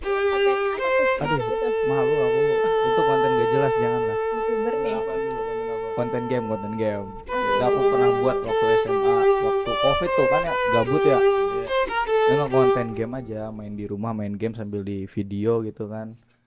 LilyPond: \new Staff \with { instrumentName = "violin" } { \time 4/4 \tempo 4 = 149 g'2 c''4 ais'8 a'8~ | a'1~ | a'1~ | a'1~ |
a'2 b'4 g'4~ | g'4 a'4 g'2 | d''4 c''4 b'4 g'4~ | g'4 c''8 ais'8 a'4 g'4 | }